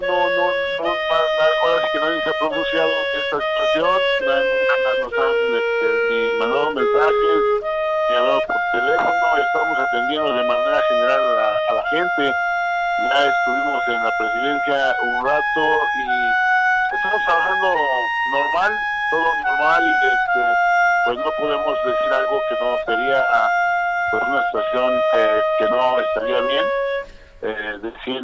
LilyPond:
\new Staff \with { instrumentName = "clarinet" } { \time 4/4 \tempo 4 = 71 cis''4 dis''2 cis''4 | dis''8 cis''8 c''4 ais'2 | gis'4 dis''4 f''2 | dis''2 f''2~ |
f''4. fis''8 gis''4 fis''4 | gis''4 ais''4 gis''4 fis''4 | f''4 dis''2 f''4~ | f''4 dis''2 cis''4 | }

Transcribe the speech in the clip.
no, no, no, ahora sí que nadie se ha pronunciado en esta situación, nunca nos han este, ni mandado mensajes, ni hablado por teléfono, estamos atendiendo de manera general a la, gente, ya estuvimos en la presidencia un rato y estamos trabajando normal, todo normal y este, pues no podemos decir algo que no sería pues una situación eh, que no estaría bien eh, decir,